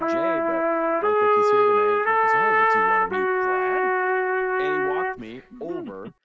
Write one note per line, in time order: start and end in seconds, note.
0.00 1.03 E4
1.03 2.05 G#4
2.05 3.08 A4
3.11 5.18 F#4